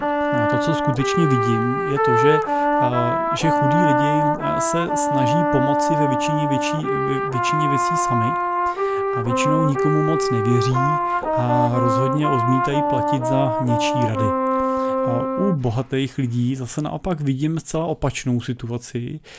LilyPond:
\new Staff \with { instrumentName = "trombone" } { \time 4/4 \tempo 4 = 123 d'2 g'2 | a'4 d'4 e'4 d'4~ | d'4 e'4 d'2~ | d'2 g'4 f'4~ |
f'2 g'4 c'4 | g'2 f'4 dis'8 d'8 | c'4 f'4 d'4 dis'4 | d'4 c'2. | }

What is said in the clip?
to, co skutečně vidím, je to, že, že chudí lidi se snaží pomoci ve většině, větší, většině věcí sami a většinou nikomu moc nevěří a rozhodně ozmítají platit za něčí rady. U bohatých lidí zase naopak vidím zcela opačnou situaci